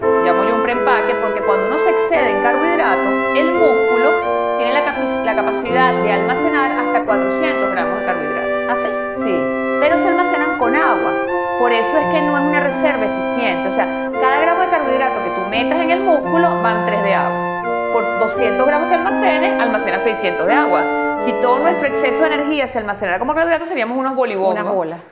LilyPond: <<
  \new Staff \with { instrumentName = "trumpet" } { \time 4/4 \tempo 4 = 85 a'4 b'4 c''4 d''4 | e''4 f''4 g''2 | f''2 e''4 d''4~ | d''4 e''4 f''4 g''4 |
a''2 g''2 | f''8 g''2~ g''8 a''4~ | a''4 f''4 g''4 gis''8 g''8~ | g''4 f''4 e''2 | }
  \new Staff \with { instrumentName = "horn" } { \time 4/4 e'4 b'4. a'8 g'4~ | g'4 a'4 d''4 c''8 g'8 | a'4. b'8 c''4 d''4~ | d''4 c''4. b'8 c''4~ |
c''1~ | c''4 d''4 c''2~ | c''4 d''2 c''4 | ais'8 a'4. b'4 a'4 | }
  \new Staff \with { instrumentName = "trombone" } { \time 4/4 c'4 e'2 d'4 | c'4. f'4. e'4 | c'4 f'4 g'2~ | g'2 f'4 g'4 |
f'2 e'2 | f'2 e'4 f'4~ | f'2 g'8 f'8 dis'4 | e'4 d'2 cis'4 | }
  \new Staff \with { instrumentName = "tuba" } { \time 4/4 a4 gis4 a4 b4 | c'4 a4 ais4 c'4 | f4 d'4 c'4 b4~ | b4 c'4 d'4 e'4 |
f'4 f4 c'2 | a4 ais4 c'4 f4~ | f4 ais4 b4 c'4 | cis'4 d'4 gis4 a4 | }
>>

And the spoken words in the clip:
Llamo yo un preempaque porque cuando uno se excede en carbohidratos, el músculo tiene la, la capacidad de almacenar hasta 400 gramos de carbohidratos. ¿Ah, sí? Sí, pero se almacenan con agua. Por eso es que no es una reserva eficiente. O sea, cada gramo de carbohidrato que tú metas en el músculo van 3 de agua. Por 200 gramos que almacene, almacena 600 de agua. Si todo nuestro exceso de energía se almacenara como carbohidrato, seríamos unos bolibongos Una bola,